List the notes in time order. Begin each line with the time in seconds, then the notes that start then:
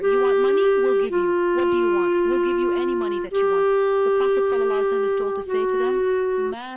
0.00 G4
1.09 F4
3.30 G4
5.45 F#4